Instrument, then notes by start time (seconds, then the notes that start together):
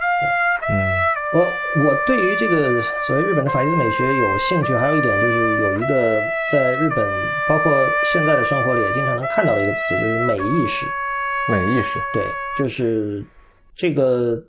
trumpet
0.00 F5
0.61 E5
1.15 D5
3.46 C5
4.62 D5
5.80 E5
6.89 D5
9.22 E5
10.38 C#5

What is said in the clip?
对嗯我我对于这个所谓日本的法西斯美学有兴趣，还有一点就是有一个在日本，包括现在的生活里也经常能看到的一个词，就是美意识。美意识，对，就是这个。